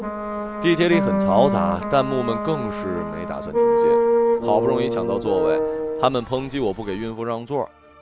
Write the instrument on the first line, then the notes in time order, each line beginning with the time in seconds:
bassoon
0.00 G#3
0.89 G3
1.78 G#3
3.52 A#3
4.39 A#2
5.22 D#3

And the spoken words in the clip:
地铁里很嘈杂，弹幕们更是没打算停歇。好不容易抢到座位，他们抨击我不给孕妇让座，